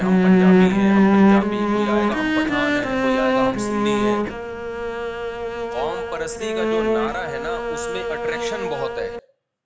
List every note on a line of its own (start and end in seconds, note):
0.00 0.71 F#3
0.71 1.41 G3
1.41 2.12 G#3
2.12 2.48 D#4
2.48 2.83 D4
2.83 3.54 C4
3.54 4.25 G#3
4.29 6.39 A#3
6.39 7.09 A3
7.09 9.19 A#3